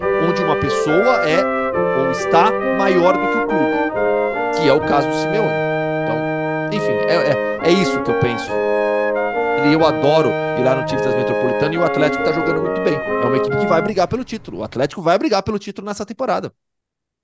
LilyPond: <<
  \new Staff \with { instrumentName = "trumpet" } { \time 4/4 \tempo 4 = 138 d''2 f''4 e''4 | d''2 dis''4 f''4 | g''4 f''2 g''4~ | g''2.~ g''8 dis''8~ |
dis''4. f''4 g''4 gis''8~ | gis''4 f''4. g''4.~ | g''4 gis''2 f''4~ | f''4 dis''2 f''4 | }
  \new Staff \with { instrumentName = "horn" } { \time 4/4 b'4. c''8 d''4 c''4~ | c''4 b'4 c''4 ais'4~ | ais'4 c''4 ais'2~ | ais'2.~ ais'8 c''8~ |
c''4. gis'4 ais'4 c''8~ | c''4. ais'2~ ais'8~ | ais'4 c''2 gis'4 | ais'2 gis'2 | }
  \new Staff \with { instrumentName = "trombone" } { \time 4/4 g'1 | a'4 g'2 f'4 | dis'8 d'8 dis'4 d'4 dis'4~ | dis'1~ |
dis'4. cis'2 dis'8~ | dis'4. d'4 dis'4.~ | dis'2. cis'4~ | cis'2 c'4 gis4 | }
  \new Staff \with { instrumentName = "tuba" } { \time 4/4 g4. a8 b4 c'4 | f4 g4 c'4 d'4 | dis'4 gis4 ais4 dis4~ | dis2.~ dis8 gis8~ |
gis4. cis'8 c'8 ais4 gis8~ | gis4. ais4 dis4.~ | dis4 gis2 cis'8 c'8 | ais8 gis8 fis4 gis4 cis4 | }
>>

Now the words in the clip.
onde uma pessoa é ou está maior do que o clube, que é o caso do Simeone. Então, enfim, é, é, é isso que eu penso e eu adoro ir lá no Tivitas Metropolitano e o Atlético tá jogando muito bem. É uma equipe que vai brigar pelo título. O Atlético vai brigar pelo título nessa temporada.